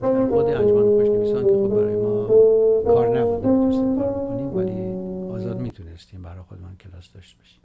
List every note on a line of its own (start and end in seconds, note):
0.02 0.30 C4
0.30 0.57 A#3
0.57 1.41 G#3
1.41 1.69 G3
1.69 2.26 G#3
2.27 2.84 A3
2.85 3.42 A#3
3.43 3.96 C4
3.96 4.52 C#4
4.52 5.65 F#3